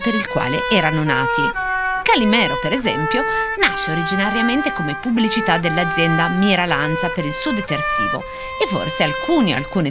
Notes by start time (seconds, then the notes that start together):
0.00 C#5
0.27 B4
1.05 A#4
1.53 F#4
2.05 B4
2.83 A4
3.58 G4
5.15 A4
5.62 G4
6.67 B4
7.17 C5
7.67 D5
8.19 C5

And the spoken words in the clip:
per il quale erano nati. Calimero, per esempio, nasce originariamente come pubblicità dell'azienda Mira Lanza per il suo detersivo e forse alcuni o alcune